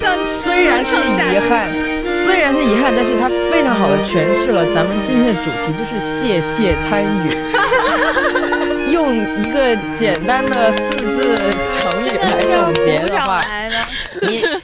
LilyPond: <<
  \new Staff \with { instrumentName = "violin" } { \time 4/4 \tempo 4 = 147 dis''4 f''4 g''4 gis''4 | g''4 f''4 dis''2 | d''4 dis''4 c''4 d''4 | dis''4 f''4 g''2~ |
g''1 | ais''4. gis''8 g''2~ | g''4 gis''2 f''4~ | f''2 dis''4 cis''4 | }
  \new Staff \with { instrumentName = "violin" } { \time 4/4 ais'1~ | ais'2 c''2 | ais'2 c''4 ais'4~ | ais'1~ |
ais'1~ | ais'1~ | ais'4 c''2 gis'4 | cis''2 c''4 ais'4 | }
  \new Staff \with { instrumentName = "viola" } { \time 4/4 g'4 f'4 dis'4 d'4 | dis'4 f'4 g'4 f'4~ | f'4 g'4 f'2 | dis'4. d'8 dis'2~ |
dis'1 | f'2 dis'2~ | dis'2. cis'4 | gis'4 ais'4 f'2 | }
  \new Staff \with { instrumentName = "cello" } { \time 4/4 dis'4 d'4 c'4 ais4 | dis'4 d'4 c'8 ais8 a4 | ais4 g4 a4 ais8 gis8 | g8 dis8 ais4 dis2~ |
dis2. dis'4 | d'2 dis'2 | dis4 gis2 cis'4~ | cis'8 c'8 ais4 a4 ais4 | }
>>